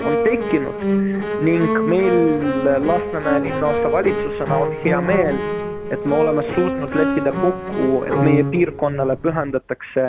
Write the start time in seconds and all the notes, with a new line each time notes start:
0.00 A#3
0.39 G#3
0.79 G3
1.20 G#3
1.58 A3
2.00 A#3
2.42 C4
2.84 G#3
3.22 C#4
3.48 C4
3.63 A#3
4.06 G#3
4.47 D#3
4.85 F3
5.10 F#3
5.29 G#3
6.08 A#3
6.52 C4
6.91 C#4
7.33 F#3
7.71 G#3
8.14 C#3